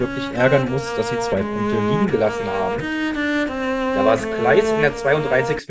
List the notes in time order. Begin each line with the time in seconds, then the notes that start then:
0.00 C#4
0.36 C4
0.67 A#3
1.39 G#3
2.10 A#3
2.80 D#4
3.14 D4
3.48 C4
4.19 A3
4.88 A#3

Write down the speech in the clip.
wirklich ärgern muss, dass sie zwei Punkte liegen gelassen haben. Da war es Kleis in der 32.